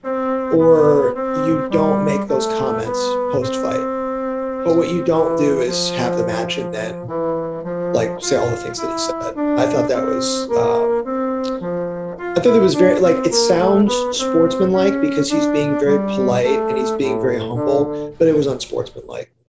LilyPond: \new Staff \with { instrumentName = "bassoon" } { \time 4/4 \tempo 4 = 106 c'4 b4 c'4 g4 | a4 b4 c'2~ | c'4 e4 f2~ | f8 e4 f4 f'4 e'8~ |
e'8 d'4 c'4 ais4 c'8~ | c'8 f4 f'8 e'8 d'8 c'8 ais8 | a8 b8 c'4 cis'4 d'4 | g4 a4 a,4 d4 | }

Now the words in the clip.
or you don't make those comments post fight. But what you don't do is have the match and then like say all the things that he said. I thought that was um, I thought it was very like it sounds sportsmanlike because he's being very polite and he's being very humble, but it was unsportsmanlike.